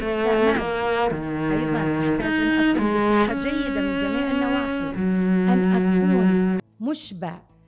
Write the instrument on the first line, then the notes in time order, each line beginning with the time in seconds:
cello
0.00 A3
0.56 A#3
1.10 D#3
2.21 D#4
2.78 G#3
3.28 C#4
4.95 F#3